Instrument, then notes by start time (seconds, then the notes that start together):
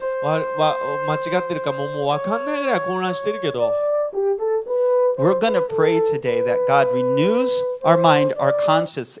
horn
0.00 C5
2.10 C#5
3.58 D5
4.13 G4
4.38 A4
4.66 B4
5.16 C5
5.44 B4
5.69 A4
6.24 B4
7.81 C5
8.35 D5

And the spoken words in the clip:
わわ間違ってるかももう分かんないぐらい混乱してるけど We're going to pray today that God renews our mind, our conscience.